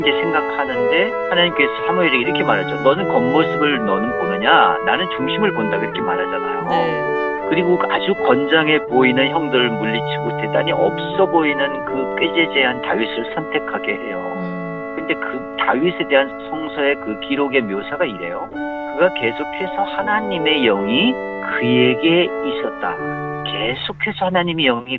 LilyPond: <<
  \new Staff \with { instrumentName = "trumpet" } { \time 4/4 \tempo 4 = 81 e''2 cis''4 fis''4 | e''4 d''4 cis''4 b'4 | a'4 d''4 e''2 | fis''2. d''4 |
e''1~ | e''1~ | e''4 fis''2. | e''2~ e''8 d''4. | }
  \new Staff \with { instrumentName = "horn" } { \time 4/4 a'4 b'4 a'2 | gis'4 a'8 b'8 cis''8 a'4 gis'8 | a'8 gis'8 fis'4 b'4 a'4~ | a'1 |
b'4 a'2.~ | a'1~ | a'2. b'4~ | b'4 a'2. | }
  \new Staff \with { instrumentName = "trombone" } { \time 4/4 cis'4 b8 e'4. d'8 cis'8 | b4 fis'4 e'4. d'8 | cis'4 d'2 cis'4 | d'1~ |
d'2 cis'2~ | cis'1~ | cis'4 d'2.~ | d'2 cis'4 fis'4 | }
  \new Staff \with { instrumentName = "tuba" } { \time 4/4 a4 gis4 a4 d4 | e4 fis8 gis8 a4 e4 | fis4 b8 a8 g4 a4 | d2~ d8 e8 fis4 |
g4 a2.~ | a1~ | a4 d'4. cis'8 b8 a8 | g4 a2 d4 | }
>>